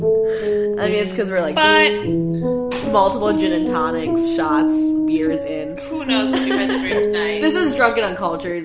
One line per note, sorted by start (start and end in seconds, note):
0.00 0.40 A3
0.40 0.81 G#3
0.81 1.61 F#3
1.61 2.02 G#3
2.04 2.41 E3
2.41 2.82 B3
2.83 3.23 C#4
3.25 3.64 D#4
3.64 4.05 B3
4.06 4.45 E4
4.45 5.26 D#4
5.26 6.06 C#4
6.06 6.87 C4
6.89 7.68 G#3
7.68 8.49 C#4